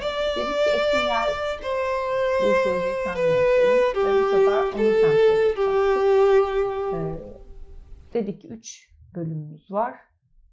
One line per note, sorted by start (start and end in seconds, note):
0.00 1.58 D5
1.62 3.15 C5
3.15 3.94 B4
3.94 4.73 G4
4.77 5.55 A4
5.55 7.13 G4